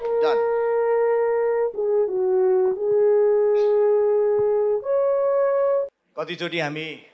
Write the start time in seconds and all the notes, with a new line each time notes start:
0.00 A#4
1.74 G#4
2.07 F#4
2.76 G#4
4.82 C#5